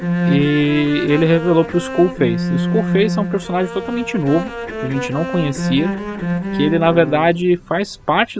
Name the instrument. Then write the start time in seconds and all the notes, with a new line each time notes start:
cello
0.00 F3
0.43 F4
0.65 E4
0.87 D4
1.08 C4
1.26 A#3
1.72 C4
2.17 F3
3.43 A#3
4.27 C4
4.47 A#3
4.70 A3
4.92 B3
5.12 C4
5.57 F3
5.76 G3
5.97 G#3
6.21 F3
6.42 G3
6.86 C3